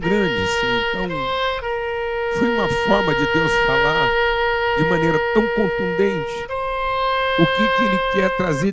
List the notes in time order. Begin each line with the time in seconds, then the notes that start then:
0.01 A#4
1.09 C5
1.62 A#4
6.48 C5